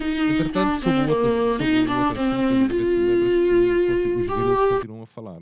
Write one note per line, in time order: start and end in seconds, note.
0.00 0.53 D#4
0.54 0.81 D4
0.82 1.08 C4
1.08 1.59 A#3
1.59 1.86 D#4
1.87 2.14 D4
2.15 2.69 C4
2.69 4.28 F4
4.28 4.81 G4